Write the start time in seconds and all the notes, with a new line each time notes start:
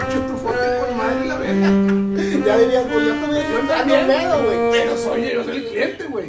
0.00 C4
0.50 B3
0.96 C4
1.44 G3
2.39 C4
2.87 D4
3.37 D#4
3.85 C4
4.34 A#3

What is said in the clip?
pinche tu foto con madre la verga. Ya dirías, pues yo también Yo también. pedo, güey. Pero soy yo, soy el cliente, güey.